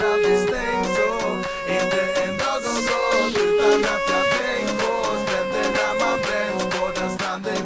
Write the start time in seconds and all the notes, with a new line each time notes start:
0.00 G#4
0.59 A#4
0.85 C5
1.11 C#5
2.76 C5
3.32 G#4
3.85 C#5
4.41 C5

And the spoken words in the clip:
aldrig stängs. Så Inte en dag har gått utan att jag tänkt på stränderna man bränns. Båda stranden